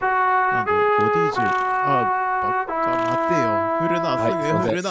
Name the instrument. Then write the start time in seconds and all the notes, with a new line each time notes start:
trombone
0.01 F#4
0.66 G#4
1.35 F#4
2.68 E4